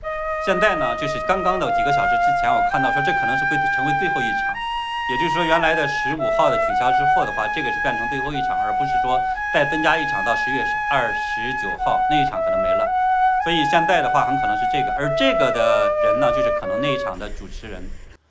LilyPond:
\new Staff \with { instrumentName = "flute" } { \time 4/4 \tempo 4 = 112 dis''2. f''4~ | f''4 g''2.~ | g''8 ais''2 gis''4 e''8~ | e''8 fis''4 gis''2 fis''8~ |
fis''4. gis''2~ gis''8~ | gis''2 fis''4 e''4 | fis''4 gis''4 fis''2 | e''4 d''2 cis''4 | }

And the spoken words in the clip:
现在呢就是刚刚的几个小时之前，我看到说这可能是会成为最后一场。也就是说，原来的十五号的取消之后的话，这个是变成最后一场，而不是说再增加一场到十月二十九号那一场可能没了。所以现在的话，很可能是这个，而这个的人呢，就是可能那一场的主持人。